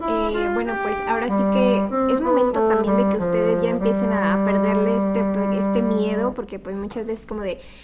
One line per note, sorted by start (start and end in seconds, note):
0.00 0.32 E4
0.32 0.64 F4
0.65 1.27 G4
1.27 1.89 G3
1.89 2.21 C4
2.23 2.52 B3
2.52 2.84 A3
2.85 3.17 G3
3.18 3.79 F3
3.79 6.32 G3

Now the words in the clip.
Eh, bueno, pues ahora sí que es momento también de que ustedes ya empiecen a, perderle este, este miedo, porque pues muchas veces como de